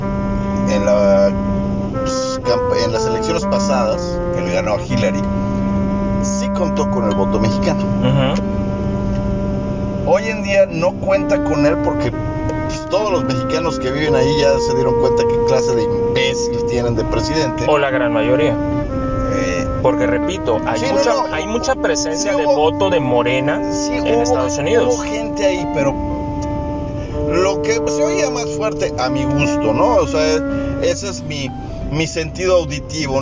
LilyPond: \new Staff \with { instrumentName = "bassoon" } { \time 4/4 \tempo 4 = 62 g2 c'8 b8 a8 g8 | f4 g2.~ | g2.~ g8 d'8~ | d'8 dis'4 c'4 ais4.~ |
ais4. dis'4 d'4 c'8~ | c'8 d'8 dis'4. d'4.~ | d'1 | d2 d'4 cis'4 | }